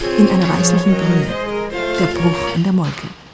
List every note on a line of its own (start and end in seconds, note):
0.00 0.44 C4
0.00 0.40 F4
0.00 0.41 G#4
0.00 0.86 C#5
0.42 0.85 F3
0.42 0.86 G#4
0.42 1.26 C#5
0.85 1.27 F#3
0.85 1.29 A#4
0.85 1.72 D#5
1.26 1.72 G#3
1.26 1.70 G#4
1.26 1.48 C5
1.49 1.69 A#4
1.69 2.15 A3
1.69 2.56 F4
1.69 2.12 C5
1.69 2.14 F5
2.14 2.56 A#3
2.14 2.56 A#4
2.14 2.56 C#5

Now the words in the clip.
in einer weißlichen Brühe. Der Bruch in der Molke.